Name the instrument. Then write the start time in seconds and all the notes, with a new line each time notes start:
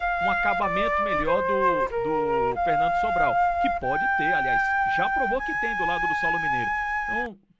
flute
0.00 F5
0.61 D5
1.25 C5
1.90 A#4
2.54 F5
3.81 G5
5.37 G#5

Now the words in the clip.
um acabamento melhor do, do Fernando Sobral, que pode ter, aliás, já provou que tem do lado do Saulo Mineiro. Então,